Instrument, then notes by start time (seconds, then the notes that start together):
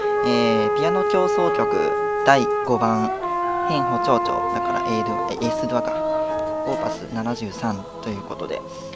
trombone
0.00 G#4
2.69 F#4
3.20 F4
5.40 D#4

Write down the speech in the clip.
えーピアノ協奏曲第5番 変歩長調だから A ドえ S ドアか。オーパス73ということで。